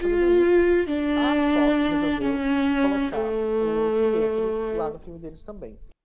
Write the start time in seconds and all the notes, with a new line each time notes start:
0.00 F4
0.87 D4
2.21 C#4
3.13 A3